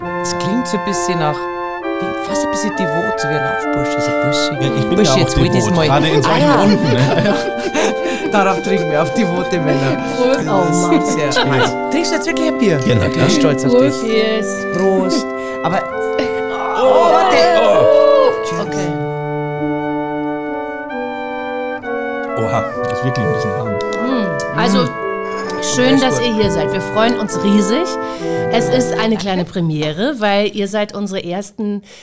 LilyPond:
<<
  \new Staff \with { instrumentName = "trumpet" } { \time 4/4 \tempo 4 = 66 a''2 g''8 ais''8 a''8 g''8 | f''4 g''4 a''2 | g''2.~ g''8 f''8~ | f''4. e''2 d''8~ |
d''8 e''4 fis''4 e''4 cis''8~ | cis''8 fis''2~ fis''8 g''4 | fis''8 e''8 d''4 e''8 d''8 cis''4 | d''4 b'4 a'4 g'4 | }
  \new Staff \with { instrumentName = "horn" } { \time 4/4 c''2 cis''8 d''8 e''4 | d''4 c''2 d''4~ | d''8 c''8 ais'8 c''4. ais'8 a'8~ | a'8 g'2.~ g'8~ |
g'4. a'4 b'4 a'8~ | a'2. b'4 | cis''4 b'2 a'4~ | a'4 g'4 e'2 | }
  \new Staff \with { instrumentName = "trombone" } { \time 4/4 f'2 g'4 a'4~ | a'4 g'4 f'2~ | f'2~ f'8 e'4 f'8~ | f'8 d'4 c'2 g8~ |
g8 c'2 b4 e'8~ | e'8 d'2.~ d'8 | cis'4 fis'4 e'2 | d'2 c'4 b4 | }
  \new Staff \with { instrumentName = "tuba" } { \time 4/4 f4 f'4 e'8 d'8 cis'4 | d'4 e'4 f'8 e'8 d'8 c'8 | ais8 a8 g8 a8 ais8 c'4 d'8~ | d'8 b4 c'2 b8~ |
b8 c'4 a4 gis4 a8~ | a8 d4 d'4 cis'8 b4 | ais4 b8 a8 gis4 a8 g8 | fis4 g4 a4 e4 | }
>>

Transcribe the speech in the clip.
Das klingt so ein bisschen nach, wie- fast ein bisschen devot, so wie ein Laufbursche, so Burschi. Ja, ich bin Burschi, ja auch jetzt devot, mal. gerade in solchen Ah, ja. Runden. Ne? Darauf trinken wir, auf devote Männer. Prost. Oh Mann. Sehr Trinkst du jetzt wirklich ein Bier? Ja, na klar. Ich bin stolz auf Prost. dich. Yes. Prost. Aber, oh, warte. Okay. Oha, ist wirklich ein bisschen warm. Also schön, dass ihr hier seid. Wir freuen uns riesig. Es ist eine kleine Premiere, weil ihr seid unsere ersten